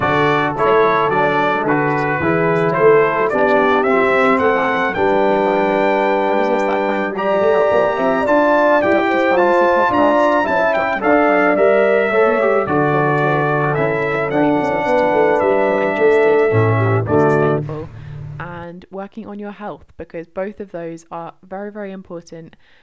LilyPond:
<<
  \new Staff \with { instrumentName = "trumpet" } { \time 4/4 \tempo 4 = 109 d''4 cis''4 d''4 b'4~ | b'4 c''4 d''4 e''4 | fis''4 g''2.~ | g''4 ais''2 a''4 |
g''4 a''4 ais''4 a''8 g''8 | f''4 e''2 d''4~ | d''4 e''4 fis''2 | e''2. d''4 | }
  \new Staff \with { instrumentName = "horn" } { \time 4/4 a'1 | gis'4 a'4 g'2 | a'4 b'2.~ | b'4 d''4. e''8 d''4~ |
d''8 c''4. d''4 e''4 | d''2 cis''4 a'4~ | a'2. b'4~ | b'4 a'4. g'8 fis'4 | }
  \new Staff \with { instrumentName = "trombone" } { \time 4/4 fis'4 e'4 d'4 fis'4 | e'2 d'4 c'4~ | c'4 d'2.~ | d'4 g'2 f'4 |
g'4 f'2 e'4 | a'4 ais'4 a'8 g'8 fis'4~ | fis'4 e'4 d'2~ | d'2 cis'4 a4 | }
  \new Staff \with { instrumentName = "tuba" } { \time 4/4 d4 a4 fis4 d4 | e4 a4 b4 c'4 | a4 g2.~ | g4. a8 ais8 c'8 d'4 |
e'4 f'4 d'4 cis'4 | d'4 g4 a4 d4~ | d4 cis'4 d'8 cis'8 b8 a8 | g4 a4 a,4 d4 | }
>>